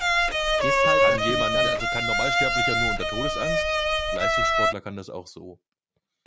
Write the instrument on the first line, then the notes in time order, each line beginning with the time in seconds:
violin
0.00 F5
0.31 D#5
0.60 C#5
1.17 D#5
1.79 F5
2.99 D#5
4.19 E5